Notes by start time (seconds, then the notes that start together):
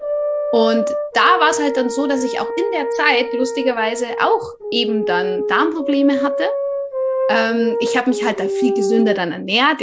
0.00 D5
1.12 A#4
4.60 G#4
5.76 C#5
6.91 C5
7.47 A#4
8.07 G#4
8.33 G4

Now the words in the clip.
Und da war es halt dann so, dass ich auch in der Zeit lustigerweise auch eben dann Darmprobleme hatte. Ähm, ich habe mich halt da viel gesünder dann ernährt.